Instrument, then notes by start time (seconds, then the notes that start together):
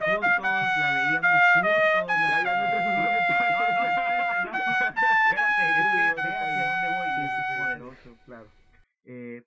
trumpet
0.00 D#5
0.21 F5
0.43 F#5
1.22 F5
1.63 D#5
2.07 G#5
2.45 F5
4.52 F#5
4.95 A5
5.35 G#5
6.16 F#5